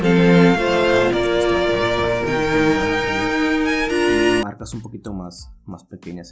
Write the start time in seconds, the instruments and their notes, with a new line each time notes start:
0.00 cello F3, viola C4, violin A4 F5
0.55 cello A3, viola F4, violin C5
1.11 cello A#3, violin A#4 D5
1.68 cello A#2
2.25 cello D#3, viola D#4, violin G5
2.79 cello D#4
3.64 violin G#5
3.89 cello D4, viola F4, violin A#5